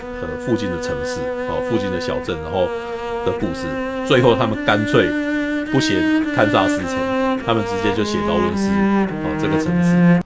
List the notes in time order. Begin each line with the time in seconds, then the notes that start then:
0.00 B3
2.27 A#3
3.41 C4
4.53 D4
5.66 D#4
6.24 D4
6.82 C4
7.40 A#3
7.97 G#3
8.52 G3
9.09 D#3
9.65 F3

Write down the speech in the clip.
呃附近的城市哦附近的小镇，然后的故事，最后他们干脆不写堪萨斯城，他们直接就写劳伦斯。哦，这个城市